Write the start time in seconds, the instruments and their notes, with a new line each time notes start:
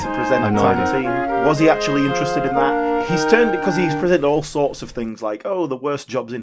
0.00 bassoon G#3, clarinet D#4, oboe C5, flute G#5
0.49 bassoon A#3, clarinet C#4, oboe A#4, flute F#5
0.75 bassoon C4, clarinet D#4
1.01 bassoon C#4, clarinet F4, oboe G#4, flute F5
1.27 clarinet G4, oboe A#4
1.51 bassoon G#3, clarinet G#4, oboe C5, flute D#5
2.05 bassoon F3, flute F5
2.53 bassoon A#3, clarinet D4, oboe A#4
3.05 bassoon D#3, clarinet D#4, flute G5
3.57 clarinet D4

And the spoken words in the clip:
to present no Time idea. Team. Was he actually interested in that? He's turned because he's presented all sorts of things like oh the worst jobs in